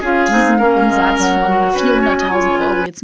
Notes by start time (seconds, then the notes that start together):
0.00 C#4 F4 G#4 F5
0.30 C4 D#4
0.58 A#3 C#4 A#4
0.90 G#3
1.18 F#3 F#5
1.47 F#4
1.73 C#4 B4 G#5
2.01 C#5
2.19 D#5
2.29 C#3 F4 C#5
2.59 B4